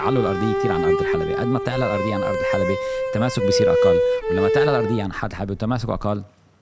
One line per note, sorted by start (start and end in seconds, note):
0.00 1.69 G4
1.70 3.38 C5
3.38 4.21 B4
4.21 5.05 A4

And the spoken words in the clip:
علوا الأرضية كثير عن أرض الحلبة. قد ما تعلى الأرضية عن أرض الحلبة التماسك بيصير أقل. ولما تعلى الأرضية عن حد الحلبه التماسك أقل